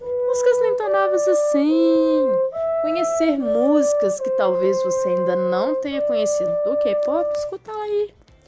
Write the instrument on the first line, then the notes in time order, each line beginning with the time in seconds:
horn
0.00 B4
0.82 D5
1.68 C5
2.52 E5
3.38 D5
4.19 C5
5.91 D5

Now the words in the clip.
músicas nem tão novas assim, conhecer músicas que talvez você ainda não tenha conhecido do K-pop, escuta lá aí.